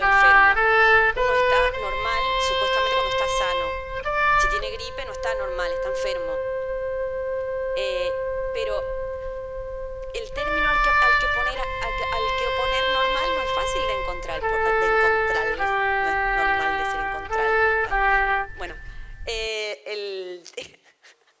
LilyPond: \new Staff \with { instrumentName = "oboe" } { \time 4/4 \tempo 4 = 104 g'4 a'4 b'4 c''4~ | c''2. d''4 | c''1~ | c''1~ |
c''2 d''2 | c''1~ | c''4 a'2 g'4~ | g'2 a'4 g'4 | }